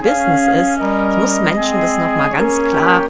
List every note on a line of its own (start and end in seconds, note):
0.00 0.77 C#4
0.00 1.54 C#4
0.00 0.77 G#4
0.00 0.77 F5
0.77 1.57 G3
0.77 1.55 A#4
0.77 2.31 D#5
1.54 2.34 G#3
1.54 2.31 C4
1.54 2.70 G#4
2.31 3.08 A#3
2.31 3.08 C#4
2.31 3.08 C#5
2.70 3.08 G4